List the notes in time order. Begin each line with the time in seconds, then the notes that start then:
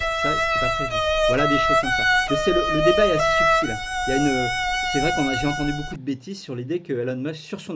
0.00 E5
0.90 D#5
1.38 E5
1.83 F#5
2.28 D#5
3.19 E5
3.63 F#5